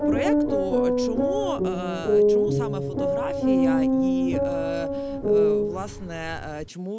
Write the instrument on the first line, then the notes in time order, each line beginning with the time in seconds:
tuba
0.00 D4
0.13 C#4
0.23 D4
0.48 C#4
0.70 B3
1.16 C#4
1.58 F#3
2.05 G#3
2.48 C#3
2.96 C#4
3.41 C4
4.32 C#4
5.23 G#3